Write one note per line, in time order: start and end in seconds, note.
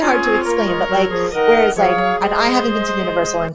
0.00 0.22 C#4
0.00 0.87 F4
0.00 0.44 G#4
0.00 1.31 C#5
0.22 0.44 C4
0.44 0.64 A#3
0.44 1.30 A#4
0.64 0.86 G#3
0.87 1.10 F#3
0.87 1.08 F#4
1.08 1.31 F3
1.08 1.30 G#4
1.30 1.75 D#3
1.30 1.75 A#4
1.30 1.74 D#5
1.30 1.76 F#5
1.75 1.95 F3
1.75 3.49 G#4
1.75 2.20 C#5
1.75 2.21 F5
1.95 2.17 F#3
2.19 3.49 G#3
2.19 3.49 C5
2.19 3.49 D#5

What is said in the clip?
hard to explain, but like, whereas like, and I haven't been to Universal in